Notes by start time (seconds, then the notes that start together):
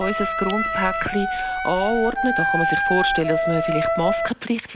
0.00 E5
1.06 F#5
2.14 G5
3.22 E5